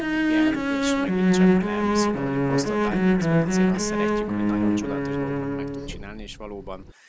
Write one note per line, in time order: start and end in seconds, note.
0.00 0.54 D#4
0.54 1.07 C#4
1.07 1.61 F#3
1.61 2.14 G#3
2.14 2.64 C#3
2.64 2.91 G#3
2.93 3.20 F#3
3.21 3.47 E3
3.47 3.74 F#3
3.77 4.28 G#3
4.28 4.81 G#2
4.81 5.88 C#3